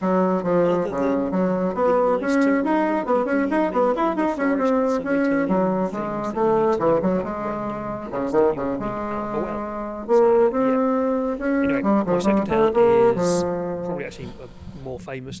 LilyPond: \new Staff \with { instrumentName = "bassoon" } { \time 4/4 \tempo 4 = 137 fis4 f4 cis4 fis4 | b4 cis'4 dis'4 b8 cis'8 | dis'8 b8 e'8 dis'8 cis'8 c'4 cis'8~ | cis'8 fis4 gis4 a4 e8 |
fis8 gis2 cis8 dis8 cis8 | gis2. ais4 | c'2 cis'4 g8 f8 | g8 a8 ais4 f2 | }